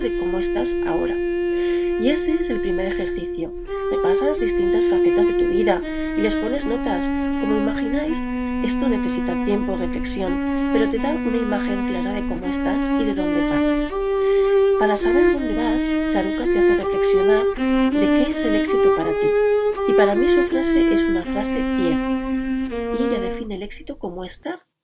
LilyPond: \new Staff \with { instrumentName = "viola" } { \time 4/4 \tempo 4 = 82 f'1~ | f'4 g'4 f'2 | dis'4 cis'2 b4~ | b2 cis'4 b4~ |
b4 cis'4 d'4 g'4~ | g'8 f'8 dis'4. f'8 g'4 | c'8 d'8 dis'8 g'8 gis'4 g'8 f'8 | e'4 c'2 ais4 | }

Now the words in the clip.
de cómo estás ahora. Y ese es el primer ejercicio. Repasas distintas facetas de tu vida y les pones notas. Como imagináis, esto necesita tiempo, reflexión, pero te da una imagen clara de cómo estás y de dónde partes. Para saber dónde vas, Charuca te hace reflexionar de qué es el éxito para ti. Y para mí su frase es una frase 10. Y ella define el éxito como estar